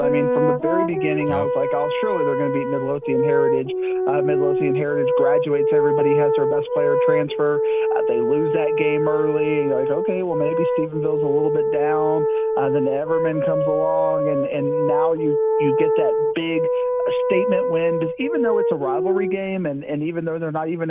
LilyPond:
\new Staff \with { instrumentName = "horn" } { \time 4/4 \tempo 4 = 99 b4 e'8 fis'8 b'2~ | b'4 ais'4 fis'2 | b'4 a'2 b'4 | a'1~ |
a'4 b'4 a'2~ | a'4. b'8 cis''2 | b'4 a'2 b'4~ | b'2 ais'4 fis'4 | }